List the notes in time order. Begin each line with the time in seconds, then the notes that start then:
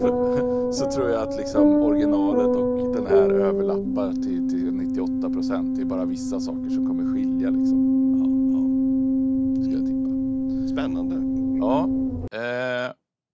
0.00 B3
0.77 C#4
1.54 D4
2.30 B3
3.08 G3
3.83 C4